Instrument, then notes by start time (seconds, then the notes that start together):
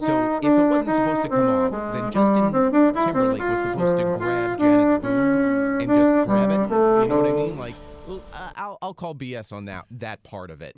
bassoon
0.00 D#4
0.42 D4
0.86 D#4
1.29 C4
1.70 G#3
2.13 G3
2.52 C4
2.71 D4
2.94 E4
3.13 C4
3.38 F4
3.76 F3
4.19 F4
4.58 D4
5.02 C#4
5.86 D4
6.27 G3
6.69 A3
7.07 D3